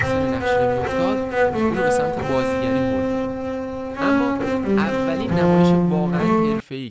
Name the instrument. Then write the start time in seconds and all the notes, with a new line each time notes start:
double bass
0.01 C4
0.40 B3
0.86 C4
1.31 B3
1.53 A3
1.74 B3
2.22 C4
3.96 C#4
4.42 C4
4.64 G3
4.85 C4
5.30 F3
6.18 A3